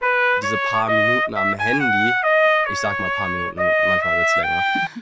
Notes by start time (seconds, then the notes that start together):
0.01 B4
0.42 C#5
0.86 D#5
1.35 E5
1.58 G#5
1.80 F#5
2.23 D#5
2.65 C#5
3.57 D#5
4.01 E5
4.43 G5